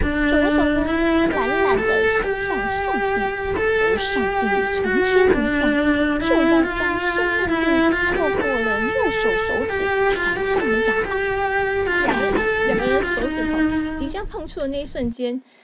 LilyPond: \new Staff \with { instrumentName = "cello" } { \time 4/4 \tempo 4 = 136 d'2 e'4 g'4 | a'4 g'2. | a'4 g'2 fis'4 | d'2 e'4 f'4~ |
f'4 e'4 f'8 g'8 a'4~ | a'2 g'4 f'8 g'8 | a'4 g'2 f'8 g'8 | a'4 g'8 f'8 dis'2 | }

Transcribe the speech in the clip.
左手呢懒懒的伸向上帝，而上帝从天而降。就要将生命力透过了右手手指传向了亚当。两个两个人手指头即将碰触的那一瞬间，